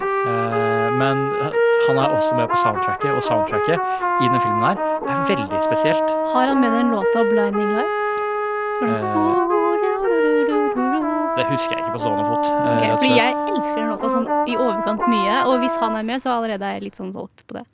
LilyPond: \new Staff \with { instrumentName = "trombone" } { \time 4/4 \tempo 4 = 120 g'4 gis'2 ais'4 | dis'4 f'8 fis'8 gis'8 dis'8 gis'8 fis'8 | f'4. dis'8 cis'4 dis'4~ | dis'4 cis'4 ais'4 gis'4~ |
gis'2 fis'4 gis'4 | ais'4 gis'8 fis'8 e'2 | d'1 | c'8 d'8 e'4 f'4 e'4 | }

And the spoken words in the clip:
Eh, men han er også med på soundtracket, og soundtracket i denne filmen her er veldig spesielt. Har han med den låta 'Blinding Lights'? Som er Eh, sånn, Det husker jeg ikke på stående fot. eh, Ok, rett og fordi jeg elsker den låta sånn i overkant mye, og hvis han er med, så allerede er jeg litt sånn solgt på det.